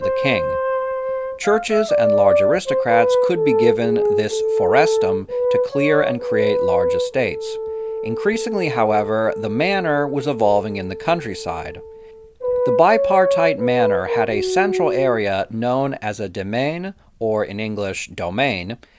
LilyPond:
\new Staff \with { instrumentName = "horn" } { \time 4/4 \tempo 4 = 126 c''2. f''8 e''8 | d''4. c''8 b'4 a'4 | gis'4 a'2 b'4 | cis''4 b'2 a'4~ |
a'1~ | a'1~ | a'2 b'4 cis''4~ | cis''8 b'4 ais'8 fis'2 | }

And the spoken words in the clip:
the king. Churches and large aristocrats could be given this forestum to clear and create large estates. Increasingly, however, the manor was evolving in the countryside. The bipartite manor had a central area known as a demesne, or in English, domain,